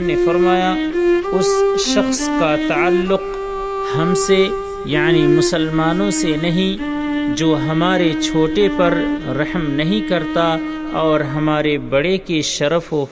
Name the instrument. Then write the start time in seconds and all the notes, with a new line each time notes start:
viola
0.00 F4
0.60 D#4
0.92 F4
1.22 G4
1.85 C4
2.18 D4
2.47 D#4
2.74 F4
3.06 G4
4.92 F4
5.51 D#4
6.78 D4
7.37 D#4
8.59 D4
9.19 D#4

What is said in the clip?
نے فرمایا، اس شخص کا تعلق ہم سے یعنی مسلمانوں سے نہیں، جو ہمارے چھوٹے پر رحم نہیں کرتا اور ہمارے بڑے کے شرف و